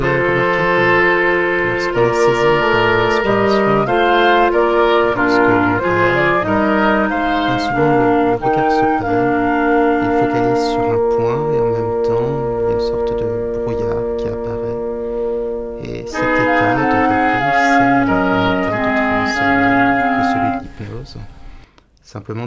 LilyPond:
<<
  \new Staff \with { instrumentName = "flute" } { \time 4/4 \tempo 4 = 93 c''2. d''4~ | d''4 dis''4 f''4 d''4 | ais'4 c''8 d''8 dis''4 f''4~ | f''4 g''4 f''2~ |
f''4 d''2.~ | d''1~ | d''4 dis''8 f''8 fis''4 f''4 | dis''2 f''2 | }
  \new Staff \with { instrumentName = "oboe" } { \time 4/4 a'2. ais'4~ | ais'2 c''4 ais'4 | f'4 gis'4 ais'4 c''4 | ais'1~ |
ais'1~ | ais'1~ | ais'4 gis'4 a'8 gis'4. | ais'4 gis'2. | }
  \new Staff \with { instrumentName = "clarinet" } { \time 4/4 f'1~ | f'4 g'4 f'2 | d'4 f'4 dis'2 | d'4 dis'4 d'2~ |
d'4 f'2.~ | f'1~ | f'4 dis'2 cis'4~ | cis'4 c'4 cis'4 c'4 | }
  \new Staff \with { instrumentName = "bassoon" } { \time 4/4 f2. ais4 | a4 g4 a4 ais4 | ais,4 f4 g4 gis4 | ais4 dis4 ais2~ |
ais1~ | ais1~ | ais4 b4 c'4 cis'4 | fis4 gis4 cis2 | }
>>